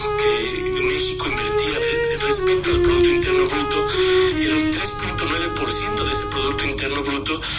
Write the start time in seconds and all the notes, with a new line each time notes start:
0.00 G#4
0.42 F#4
1.30 G#4
1.74 A#4
2.18 G#4
2.38 F#4
2.64 F4
3.25 F#4
3.51 G#4
3.93 F#4
4.31 D#4
4.78 G#4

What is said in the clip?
que México invertía respecto al Producto Interno Bruto era el 3.9% de ese Producto Interno Bruto